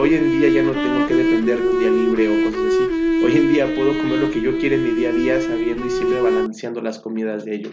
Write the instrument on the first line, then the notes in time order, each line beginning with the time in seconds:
viola
0.00 E4
0.73 D4
1.09 E4
1.42 F#4
2.17 E4
2.53 F#4
2.88 E4
3.61 D#4
4.32 E4
5.78 F#4